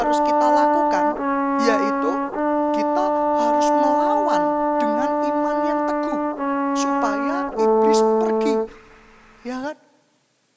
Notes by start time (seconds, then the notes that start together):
0.00 D4
1.16 C#4
2.34 D4
6.36 C#4
7.52 A3